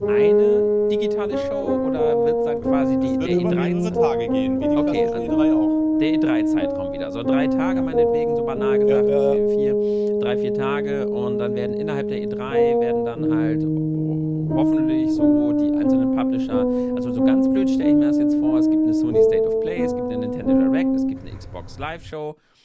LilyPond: \new Staff \with { instrumentName = "tuba" } { \time 4/4 \tempo 4 = 91 gis2 cis'8 c'8 ais4 | c'4 f4 ais8 c'8 d'8 ais8 | dis'2 cis'4 c'4 | ais4 gis2.~ |
gis2. ais4 | dis2 dis'4 d'4 | c'4 b4 c'4 d'4 | dis'4 a4 b4 c'4 | }